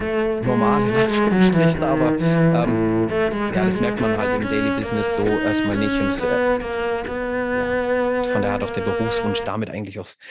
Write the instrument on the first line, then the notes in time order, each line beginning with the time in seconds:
cello
0.00 A3
0.45 G#3
0.89 A3
1.08 G#3
1.31 F#3
1.53 E3
1.77 D#3
2.19 E3
2.66 A2
3.09 A3
3.31 G#3
3.54 F#3
3.74 G#3
3.99 A3
4.19 B3
4.42 C#4
4.82 A#3
5.28 D#4
5.74 C#4
6.19 B3
6.60 A#3
7.07 B3
8.61 A#3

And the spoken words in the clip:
normal in Anführungsstrichen, aber ähm, ja, das merkt man halt im Daily Business so erstmal nicht und es, äh, ja, von daher hat auch der Berufswunsch damit eigentlich auch